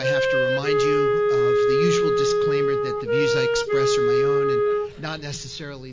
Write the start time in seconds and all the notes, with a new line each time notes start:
0.00 C5
0.62 G#4
3.05 A#4
3.66 G#4